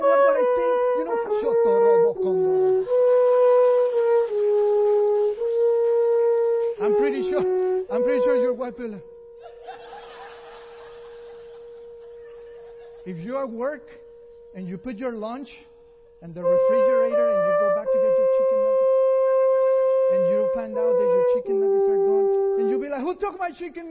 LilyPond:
\new Staff \with { instrumentName = "horn" } { \time 4/4 \tempo 4 = 84 cis''8 b'4 ais'16 gis'16 ais'4 fis'4 | b'4. ais'8 gis'4. ais'8~ | ais'4. gis'8 fis'4 b'4 | ais'1~ |
ais'1~ | ais'2. c''4 | d''4 c''2.~ | c''4 b'4 g'2 | }